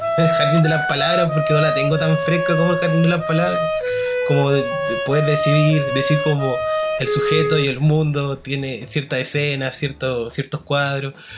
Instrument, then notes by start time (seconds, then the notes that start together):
clarinet
0.00 E5
0.63 F#5
0.96 E5
1.27 D#5
1.91 C#5
3.18 D#5
3.81 B4
4.47 C#5
5.09 D#5
5.71 C#5
6.37 D#5
7.02 G#4